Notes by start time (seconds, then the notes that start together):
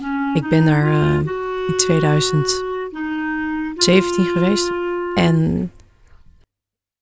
0.00 C#4
0.41 D#4
0.81 F4
1.24 F#4
2.91 D#4
3.75 F4